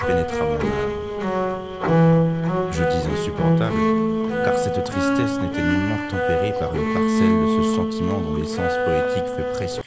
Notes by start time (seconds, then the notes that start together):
0.01 B3
0.29 A#3
0.62 G#3
1.22 F#3
1.87 E3
2.47 F#3
2.75 B3
3.08 G#3
3.38 E3
3.69 A3
4.30 B3
4.91 C#4
5.52 D4
6.12 B3
6.76 A3
8.55 B3